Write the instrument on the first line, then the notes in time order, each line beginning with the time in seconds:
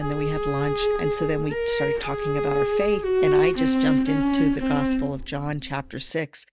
viola
0.00 G#4
1.50 A#4
2.03 G#4
3.03 F#4
3.55 C4
4.05 C#4
4.60 C4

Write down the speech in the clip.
And then we had lunch. And so then we started talking about our faith. And I just jumped into the Gospel of John, chapter six.